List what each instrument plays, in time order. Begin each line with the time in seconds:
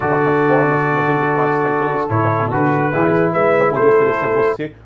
0.00 tuba D3, trombone F#4, horn A4, trumpet D5
2.09 tuba A2, trombone E4, trumpet C#5
2.51 tuba D3, trombone F#4, trumpet B4
2.91 tuba E3, trombone E4, horn G#4
3.32 tuba G#3, horn B4, trumpet E5
3.74 tuba A3, horn A4, trumpet C5